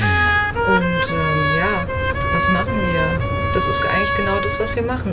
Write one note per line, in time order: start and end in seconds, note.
0.00 0.53 G#4
0.54 0.80 A#4
0.80 1.06 C5
1.06 1.86 C#5
1.87 2.14 C5
2.14 2.66 C#5
2.66 3.19 C5
3.19 4.77 C#5